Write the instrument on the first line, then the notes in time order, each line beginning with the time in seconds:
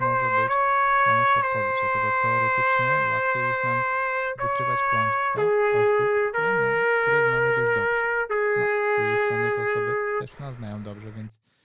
trumpet
0.00 C5
0.48 C#5
1.42 C5
4.39 C#5
5.37 G#4
6.33 A#4
8.29 G#4